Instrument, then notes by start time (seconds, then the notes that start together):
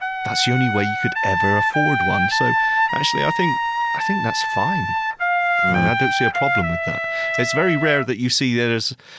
trumpet
0.00 F#5
1.15 A5
1.73 G5
2.31 A5
2.88 A#5
3.99 A5
5.19 F5
5.74 G5
6.34 F5
6.62 E5